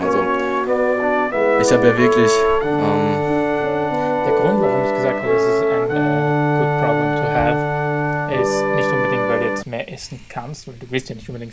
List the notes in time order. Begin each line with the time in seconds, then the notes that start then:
0.00 A#3 C#4 F#4 C#5
0.64 B3 D5
1.01 D4
1.30 G#3 B3 E4 E5
1.66 D5
1.96 A3 E4 A4 C#5
2.60 D3 D4 F#5
3.26 D4
3.62 C#4
3.90 B3 B4
4.25 A3
4.56 G3 E5
5.24 A3 C#4 A4
5.88 D3 D4 F#5
8.32 G3 B4 D5